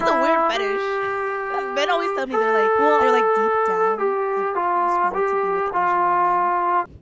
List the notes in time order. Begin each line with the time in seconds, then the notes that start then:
0.00 E4
0.54 G4
2.32 A4
3.98 G4
4.55 F4
5.14 G4
5.73 F4